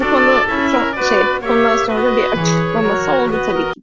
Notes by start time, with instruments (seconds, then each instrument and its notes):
0.00 double bass D4, clarinet F#4, oboe A4 D5
0.47 double bass C#4, clarinet E4, oboe E5
0.71 oboe A#4
0.91 double bass B3, clarinet F#4, oboe B4 D5
1.41 double bass A#3, clarinet G4, oboe C#5 E5
1.87 double bass B3, clarinet F#4, oboe B4 D#5
2.35 double bass E3, clarinet G#4, oboe C#5
2.80 double bass F#3, clarinet F#4, oboe A#4
3.30 double bass B3, oboe B4 D#5
3.54 oboe A#4